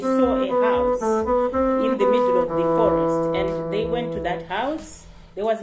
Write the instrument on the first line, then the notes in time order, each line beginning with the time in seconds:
bassoon
0.00 C4
0.48 B3
1.00 A3
1.24 B3
1.52 C4
1.98 B3
2.47 E3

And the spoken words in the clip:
saw a house in the middle of the forest. And they went to that house. There was